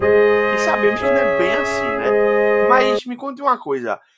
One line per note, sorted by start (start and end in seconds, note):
0.00 0.97 G#3
0.00 2.99 G#4
0.00 0.99 C5
0.00 1.01 D#5
1.00 2.01 C#4
1.00 2.00 C#5
1.00 2.01 E5
2.02 2.99 G#3
2.02 2.99 C5
2.02 2.99 D#5